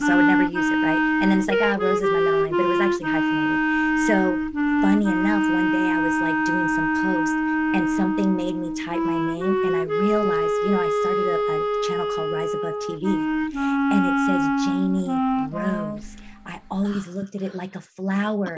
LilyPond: \new Staff \with { instrumentName = "clarinet" } { \time 4/4 \tempo 4 = 120 d'4 dis'2 ais'8 gis'8 | g'4 f'4 dis'2~ | dis'4 d'4 dis'2~ | dis'1~ |
dis'4.~ dis'16 e'4 fis'4 gis'16~ | gis'1~ | gis'2 dis'4 cis'4~ | cis'2 c'4 gis4 | }